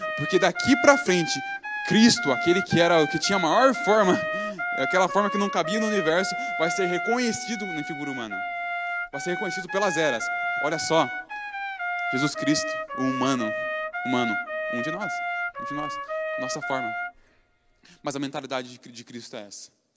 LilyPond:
\new Staff \with { instrumentName = "trumpet" } { \time 4/4 \tempo 4 = 112 dis''4 f''4 g''4 gis''4 | f''4 g''4 f''8 dis''8 f''8 dis''8~ | dis''8 f''4 cis''4 dis''4 f''8~ | f''4. fis''2 f''8~ |
f''4 fis''4 gis''4 f''4 | fis''4 gis''8 g''8 f''4 dis''4 | cis''4 dis''4 f''4 dis''4 | f''4 cis''4 dis''4 f''4 | }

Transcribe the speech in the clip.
Porque daqui para frente, Cristo, aquele que era que tinha a maior forma, aquela forma que não cabia no universo, vai ser reconhecido em figura humana vai ser reconhecido pelas eras. Olha só, Jesus Cristo, o humano, humano, um de nós. Um de nós, com nossa forma. Mas a mentalidade de Cristo é essa.